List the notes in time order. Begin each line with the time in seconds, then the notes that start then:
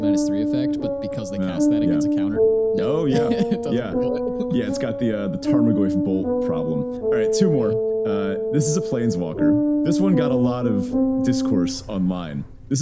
0.00 D4
0.80 C#4
1.55 D4
2.34 A3
3.11 A#3
3.92 B3
4.66 C#4
5.44 D4
6.23 B3
7.01 A3
9.37 D4
10.12 B3
10.92 C4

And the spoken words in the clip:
minus three effect, but because they Yeah, cast that, it yeah. gets a counter. Oh yeah, it yeah. it. yeah, it's got the uh, the Tarmogoyf bolt problem. All right, two more. Uh, this is a planeswalker. This one got a lot of discourse online. This